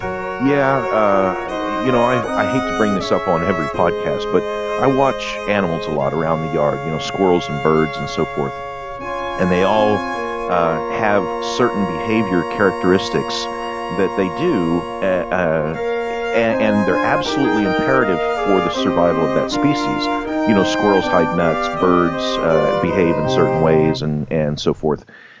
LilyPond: <<
  \new Staff \with { instrumentName = "violin" } { \time 4/4 \tempo 4 = 80 cis''2 dis''4 fis''4 | e''4 dis''2. | f''1 | gis''2 ais''2~ |
ais''1~ | ais''4 f''4 gis''4 g''4 | f''4 dis''4 f''4 g''4~ | g''8 f''8 dis''4 d''8 c''4. | }
  \new Staff \with { instrumentName = "flute" } { \time 4/4 ais'2 c''8 cis''8 dis''4 | cis''4 c''2. | cis''1~ | cis''1~ |
cis''1~ | cis''2 c''4 ais'8 dis''8~ | dis''8 d''8 c''4 ais'4. c''8 | d''4. c''8 b'4 g'4 | }
  \new Staff \with { instrumentName = "trombone" } { \time 4/4 fis'2~ fis'8 f'8 dis'8 gis'8~ | gis'1~ | gis'1 | f'1~ |
f'1~ | f'4 ais'4 dis'8 f'8 g'16 gis'16 ais'8~ | ais'8 gis'8 g'4 f'4 dis'4 | d'8 g'4. f'8 dis'4. | }
  \new Staff \with { instrumentName = "tuba" } { \time 4/4 fis4 fis'8 f'8 dis'8 cis'8 c'4 | cis'4 gis2. | cis1 | cis'4 c'8 ais2~ ais8~ |
ais1~ | ais2 c'8 d'8 dis'4 | ais4 c'4 d'4 dis'4 | b4 c'4 g4 c4 | }
>>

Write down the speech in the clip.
Yeah, uh, you know, I, I hate to bring this up on every podcast, but I watch animals a lot around the yard, you know, squirrels and birds and so forth. And they all uh, have certain behavior characteristics that they do uh, uh and, and they're absolutely imperative for the survival of that species. You know, squirrels hide nuts, birds uh, behave in certain ways, and and so forth.